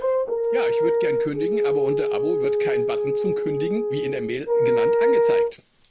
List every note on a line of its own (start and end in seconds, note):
0.00 0.26 C5
0.28 1.33 A#4
1.33 4.45 G#4
4.45 5.51 A#4